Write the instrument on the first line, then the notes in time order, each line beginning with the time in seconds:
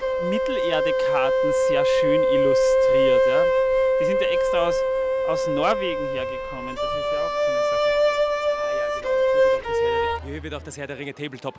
violin
0.00 C5
6.76 D5
9.03 C5
9.63 A#4